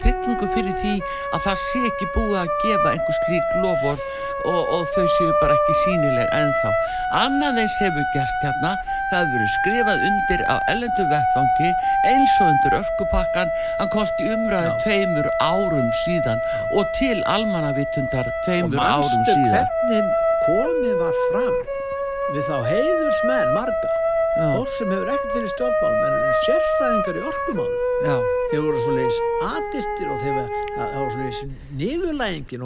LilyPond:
\new Staff \with { instrumentName = "flute" } { \time 4/4 \tempo 4 = 61 fis'4 cis''4. d''8 e''4 | cis''4 d''4 e''4 fis''4~ | fis''4 g''2 fis''4 | g''4 e''2.~ |
e''2. fis''4 | e''4 b'4 cis''4 dis''4 | e''4 cis''4 dis''4. cis''8 | b'4 ais'4 gis'2 | }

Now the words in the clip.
tryggingu fyrir því að það sé ekki búið að gefa einhver slík lofur og, og þau séu bara ekki sínileg ennþá. Annað eins hefur gerst hérna, það hefur verið skrifað undir á ellendu vettfangi eins og undir örkupakkan, hann kosti umræðu tveimur árum síðan og til almannavitundar tveimur árum síðan. Komið var fram við þá heiðursmenn marga. Fólk sem hefur ekkert fyrir stjórnmálum en sérfræðingar í orkumálum. Já. þeir voru svo leiðis atistir og þeir voru, það það voru svo leiðis niðurlægingin